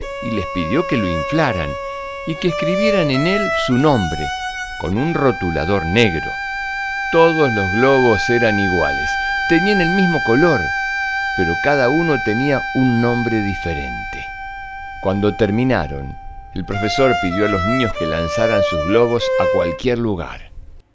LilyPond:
\new Staff \with { instrumentName = "violin" } { \time 4/4 \tempo 4 = 97 cis''1 | d''4 e''4 fis''2 | g''1~ | g''1~ |
g''1~ | g''1~ | g''2. f''4 | e''4 d''2 c''4 | }